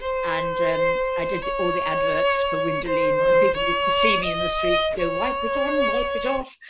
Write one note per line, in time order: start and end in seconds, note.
0.00 1.42 C5
1.42 2.84 C#5
2.86 3.54 C5
3.54 4.22 C#5
4.22 4.94 D#5
4.98 6.41 C#5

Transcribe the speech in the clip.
and um, I did all the adverts for Windolene. Wow. people used to see me in the street, go wipe it on, wipe it off.